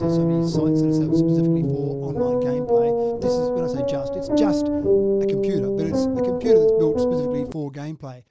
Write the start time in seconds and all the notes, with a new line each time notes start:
0.00 E3
0.53 D#3
1.08 E3
1.61 C#3
2.15 B3
2.67 A#3
3.22 B3
3.75 C#4
4.29 D4
4.83 G3
5.91 C4
6.14 B3
6.45 A3
6.94 B3